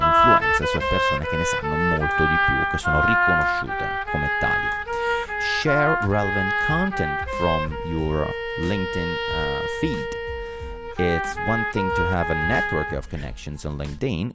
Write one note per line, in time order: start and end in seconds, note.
0.00 0.40 E4
0.40 0.60 A4
0.61 0.79 B4
0.79 1.20 C5
1.22 1.62 B4
1.62 2.00 A4
2.00 2.81 G4
2.83 3.64 F4
3.67 4.05 G4
4.05 4.86 G#4
4.86 5.26 A#4
5.27 5.65 G#4
5.65 6.06 F4
6.11 6.90 G#4
6.90 7.26 G4
7.26 7.67 C5
7.70 10.95 A#4
10.96 11.35 G4
11.35 11.75 G#4
11.75 12.15 A#4
12.18 12.99 G#4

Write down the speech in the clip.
influencers o persone che ne sanno molto di più, che sono riconosciute come tali. Share relevant content from your LinkedIn uh, feed. It's one thing to have a network of connections on LinkedIn,